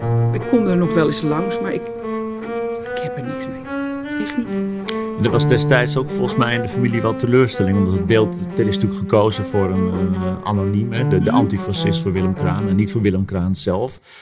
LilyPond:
\new Staff \with { instrumentName = "double bass" } { \time 4/4 \tempo 4 = 148 ais,4 ais4 a4 ais4~ | ais4 a4 ais4 b4 | c'4 cis'4 d'4 g4 | a4 d2 g8 a8 |
b8 g8 c'4. b8 a8 g8 | f4 g2 c'8 b8 | a8 g8 fis4 g4 d4 | g8 fis8 e4 fis8 d8 g4 | }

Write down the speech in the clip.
ik kom er nog wel eens langs, maar ik, ik heb er niks mee. Echt niet. En dat was destijds ook volgens mij in de familie wel teleurstelling. Omdat het beeld, er is natuurlijk gekozen voor een eh, anoniem, hè, de, Mhm. de antifascist voor Willem Kraan. En niet voor Willem Kraan zelf.